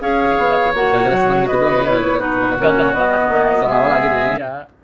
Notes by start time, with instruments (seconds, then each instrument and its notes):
0.00 bassoon C#4, clarinet G#4, oboe C#5, flute F5
0.37 bassoon B3
0.73 bassoon A#3, clarinet F#4, flute F#5
1.11 bassoon F#3
1.46 bassoon B3, oboe B4, flute D#5
1.84 clarinet E4, flute C#5
2.18 clarinet D#4, oboe F#4, flute B4
2.57 bassoon A#3, clarinet C#4, flute C#5
2.93 bassoon B3, clarinet B3, flute D#5
3.29 bassoon A#3
3.64 bassoon G#3, oboe G#4, flute E5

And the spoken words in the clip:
jadi gua liatin tuh Gara-gara seneng gitu doang Iya, ya, gara-gara kesenangan gitu. gagah banget bray Seolah-olah gitu ya. iya